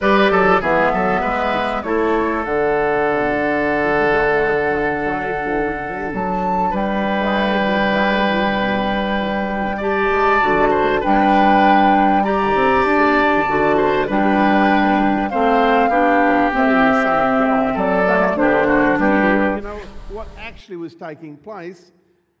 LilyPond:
<<
  \new Staff \with { instrumentName = "flute" } { \time 4/4 \tempo 4 = 98 d''4 e''2 cis''4 | fis''1~ | fis''2 a''4 g''4~ | g''1 |
a''2 g''2 | ais''4 a''2 g''4~ | g''4 f''2 e''4~ | e''4 d''4 c''4 b'4 | }
  \new Staff \with { instrumentName = "oboe" } { \time 4/4 b'8 a'8 gis'8 a'8 b'4 a'4~ | a'1~ | a'2. b'4~ | b'1 |
d''4. c''8 b'2 | d''2~ d''8 c''8 b'4~ | b'4 c''4 g'2~ | g'4 a'4 g'8 fis'8 g'4 | }
  \new Staff \with { instrumentName = "clarinet" } { \time 4/4 g'4 b2 e'4 | d'1~ | d'1~ | d'1 |
g'4 fis'4 d'2 | g'2 fis'4 d'4~ | d'4 c'4 d'4 c'4~ | c'4. a8 d'2 | }
  \new Staff \with { instrumentName = "bassoon" } { \time 4/4 g8 fis8 e8 fis8 gis4 a4 | d1~ | d2 fis4 g4~ | g1~ |
g8 gis8 d4 g2~ | g8 c'8 d'4 d4 g4~ | g4 a4 b4 c'4~ | c'4 fis4 d4 g4 | }
>>